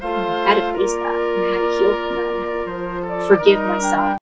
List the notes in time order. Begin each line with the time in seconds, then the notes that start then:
0.00 A3 F4 C5 F5
0.73 A#3 A#4 D5
2.65 F3 C5
3.02 A4
3.08 D5
3.38 G3 D#4 A#4 D#5
3.78 D4 G5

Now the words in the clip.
Yeah. I had to face that and I had to heal from that and I had to forgive myself